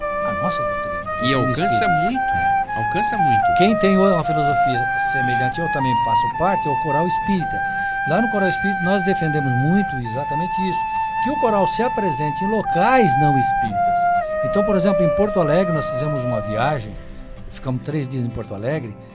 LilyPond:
\new Staff \with { instrumentName = "flute" } { \time 4/4 \tempo 4 = 114 d''2 dis''4 f''4 | g''4 gis''4 g''8 f''8 dis''4 | f''4 g''4. gis''8 ais''4 | a''2 g''2~ |
g''2. a''4~ | a''1 | g''2 f''4 dis''4 | d''4 dis''2. | }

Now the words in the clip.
a nossa doutrina. a E doutrina alcança espírita. muito. É. Alcança muito. Quem tem uma filosofia semelhante, eu também faço parte, é o Coral Espírita. Lá no Coral Espírita nós defendemos muito exatamente isso, que o coral se apresente em locais não espíritas. Então, por exemplo, em Porto Alegre nós fizemos uma viagem, ficamos três dias em Porto Alegre,